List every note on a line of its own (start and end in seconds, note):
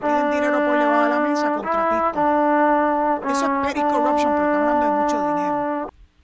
0.02 1.62 D4
1.63 2.14 E4
2.14 3.21 D4
3.22 3.74 C#4
3.74 5.88 D4